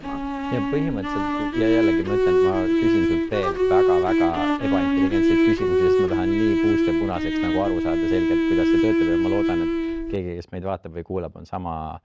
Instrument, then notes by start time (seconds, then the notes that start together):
viola
0.02 C#4
1.03 D4
1.53 E4
2.06 F#4
2.53 E4
3.32 F#4
3.43 G4
3.55 F#4
4.07 E4
4.35 D4
4.59 C#4
5.11 E4
5.57 F#4
6.09 E4
7.15 D#4
7.63 E4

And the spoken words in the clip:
maa ja põhimõtteliselt ja jällegi ma ütlen, ma küsin sult veel väga-väga ebaintelligentseid küsimusi, sest ma tahan nii puust ja punaseks nagu aru saada selgelt, kuidas see töötab ja ma loodan, et keegi, kes meid vaatab või kuulab, on sama